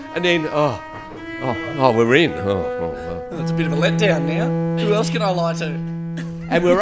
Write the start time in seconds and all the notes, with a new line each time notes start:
0.00 D#4
1.16 E4
2.25 B3
3.33 E3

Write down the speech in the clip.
and then oh, oh, oh, we're in. Oh, oh well. Well, it's a bit of a letdown now. Who else can I lie to? And we're